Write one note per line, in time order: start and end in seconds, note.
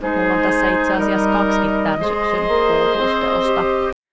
0.00 0.97 G#3
0.00 1.97 D#4
0.00 0.98 G#4
0.00 0.97 C5
0.97 1.96 G3
0.97 1.96 A#4
0.97 3.92 D#5
1.99 2.47 G#3
1.99 3.44 G#4
1.99 3.93 C5
2.47 2.97 A#3
2.97 3.93 C4
3.44 3.93 G4